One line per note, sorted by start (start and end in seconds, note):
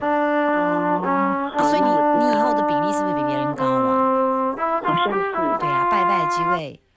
0.00 1.02 D4
1.04 1.53 C#4
1.53 3.56 D4
3.56 4.57 C4
4.57 4.82 E4
4.84 5.09 F4
5.11 5.34 G4
5.34 5.59 E4
5.60 6.59 F4